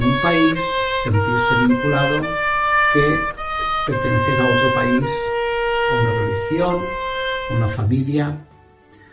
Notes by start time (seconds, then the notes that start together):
0.00 C#5
0.55 C5
1.13 A#4
1.68 C5
2.22 D5
3.36 D#5
3.90 C5
5.01 A#4
6.69 C5